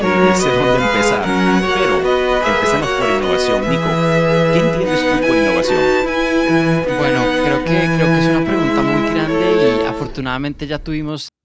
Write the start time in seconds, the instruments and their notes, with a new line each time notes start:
0.00 cello F#3, viola F#4, violin A#4 C#5
0.39 cello B3, violin B4 D#5
0.78 cello G#3, viola G#4, violin F5
1.21 cello F#3, viola C#4, violin A#4 F#5
1.61 cello A#3, viola F#4, violin C#5
2.02 cello B3, violin B4 D#5
2.40 cello A#3, viola G#4, violin E5
2.64 cello G#3
2.81 cello A#3, viola F#4, violin C#5 F#5
3.00 violin E5
3.21 cello B3, violin B4 D#5
3.61 cello E3, viola G#4, violin E5
4.83 cello B3, viola D#4, violin F#5
5.21 cello E4, viola E4, violin G#5
5.63 cello D#4, viola F#4, violin A5
6.03 viola E4, cello E4, violin G#5
6.48 cello E3
6.83 cello B3, viola D#4, violin F#5
7.65 cello E3, viola E4, violin G#5
8.45 cello G#3, violin E5
9.25 cello A3, violin A4 C#5